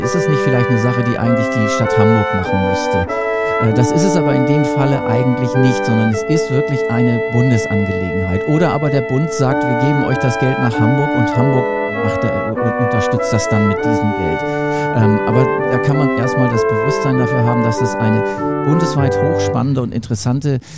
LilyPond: <<
  \new Staff \with { instrumentName = "trumpet" } { \time 4/4 \tempo 4 = 98 d''2 e''4 fis''4 | g''4 e''4 fis''2~ | fis''4 g''4 e''2~ | e''2.~ e''8 fis''8~ |
fis''8 g''4 fis''4 e''4.~ | e''8 d''4 e''4 fis''4.~ | fis''8 b'8 c''8 d''8 e''8 d''8 c''4 | d''8 c''8 b'4 a'4 g'4 | }
  \new Staff \with { instrumentName = "horn" } { \time 4/4 b'2 c''2 | b'4 a'2. | b'2 a'2~ | a'1~ |
a'2~ a'8 b'4 cis''8~ | cis''8 b'4. a'4 g'8 a'8~ | a'8 g'2~ g'8 a'4~ | a'4 g'4 fis'4 d'4 | }
  \new Staff \with { instrumentName = "trombone" } { \time 4/4 g'2. a'4 | d'4 e'4 d'2~ | d'2 cis'2~ | cis'2.~ cis'8 d'8~ |
d'8 e'4 d'2 cis'8~ | cis'8 fis'4 e'4 d'4.~ | d'2 c'8 d'8 e'4 | d'2~ d'8 c'8 b4 | }
  \new Staff \with { instrumentName = "tuba" } { \time 4/4 g2 c'4 a4 | b4 cis'4 d'2 | b4 g4 a2~ | a2.~ a8 d'8~ |
d'8 cis'4 d'4 gis4 ais8~ | ais8 b4 cis'4 d'4 d8~ | d8 g8 a8 b8 c'8 b8 a8 g8 | fis4 g4 d4 g,4 | }
>>